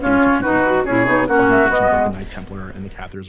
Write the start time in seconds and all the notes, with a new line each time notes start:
0.00 C#4 F4 C#5
0.41 D#4 F#4 B4
0.65 F#4
0.85 C#4 E4 G#4 C#5
1.05 B3 D#4
1.26 A#3 C#4 F#4 F#5
1.49 E5
1.68 B3 D#5
1.90 G#3